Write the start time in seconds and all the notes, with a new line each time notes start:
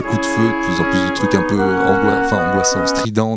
0.00 C#3 E4 G#4 C#5
0.79 C#4
1.16 B3 D#4
1.55 A#3 C#4 F#4 F#5
2.31 B3 D#5
2.70 C#4